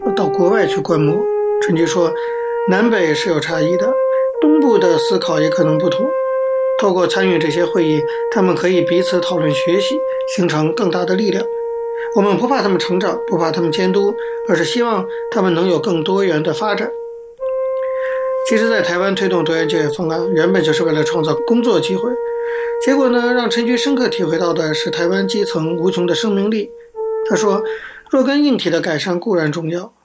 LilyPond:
\new Staff \with { instrumentName = "horn" } { \time 4/4 \tempo 4 = 69 g'4 gis'4 ais'2 | c''4 ais'4 c''2 | ais'2 c''2 | ais'1~ |
ais'1 | c''2 ais'8 a'8 ais'4~ | ais'1~ | ais'2. a'4 | }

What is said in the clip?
到国外去观摩，陈菊说，南北是有差异的，东部的思考也可能不同。透过参与这些会议，他们可以彼此讨论学习，形成更大的力量。我们不怕他们成长，不怕他们监督，而是希望他们能有更多元的发展。其实，在台湾推动多元就业方案，原本就是为了创造工作机会。结果呢，让陈菊深刻体会到的是台湾基层无穷的生命力。他说，若干硬体的改善固然重要。